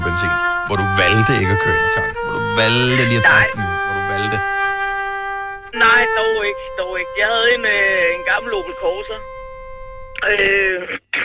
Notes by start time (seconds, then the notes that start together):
0.00 F4
0.74 G4
1.42 A4
2.14 A#4
2.88 C5
3.56 G4
5.74 A4
6.42 C5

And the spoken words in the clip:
benzin? Hvor du valgte ikke at køre ind og tanke? Hvor du valgte lige at tanke den lidt? Hvor du valgte? Nej, dog ikke, dog ikke. Jeg havde en, øh, en gammel Opel Corsa. Øh,